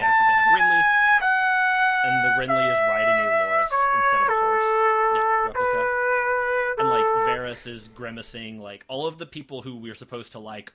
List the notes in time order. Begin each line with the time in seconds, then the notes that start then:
0.00 A5
0.58 G#5
1.20 F#5
2.47 E5
3.70 C#5
4.28 A4
5.54 B4
6.77 A4